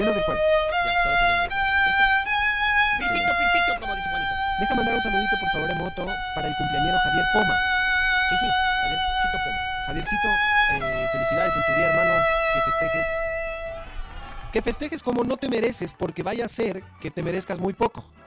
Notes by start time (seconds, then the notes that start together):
0.00 D#5
0.71 F5
1.49 G5
2.25 G#5
3.00 F5
3.81 G5
6.06 F#5
10.06 G#5
10.80 E5